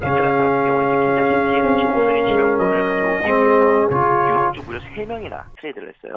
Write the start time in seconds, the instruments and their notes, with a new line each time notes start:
0.00 tuba C#3, trombone C#4, horn G#4, trumpet F5
1.29 tuba C#4
1.62 tuba C4
1.94 tuba A#3, horn A#4
2.28 tuba G#3
2.58 tuba F#3, trumpet D#5
3.23 tuba G#3, trombone C4, horn G#4
3.89 tuba C#3, trombone F4, trumpet C#5